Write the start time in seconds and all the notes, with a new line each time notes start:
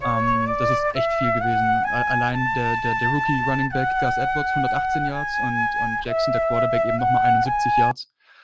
0.01 C#5
0.47 D5
0.94 E5
1.41 F#5
1.84 G#5
2.32 A5
3.70 F#5
5.11 G#5
6.07 E5
6.98 F#5
7.45 G#5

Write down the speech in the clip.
Ähm, das ist echt viel gewesen. Allein der, der, der Rookie Running Back Gus Edwards 118 Yards und, und Jackson, der Quarterback, eben nochmal 71 Yards.